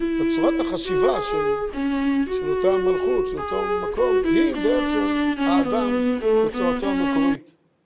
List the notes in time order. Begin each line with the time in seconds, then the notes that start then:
0.00 E4
0.85 F#4
1.13 G#4
1.73 C#4
2.26 F#4
3.37 G#4
3.97 F#4
4.23 E4
4.54 D4
5.36 C#4
5.63 B3
6.21 A3
6.53 B3
6.82 C#4